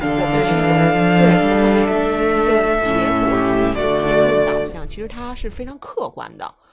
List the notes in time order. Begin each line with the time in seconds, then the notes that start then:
0.00 D3 D4 A4 F5
0.47 E3
0.94 F3
1.41 G3
1.87 A3 E5
2.80 A2 C#4
3.29 G4
3.74 D3 A3 F#4 D5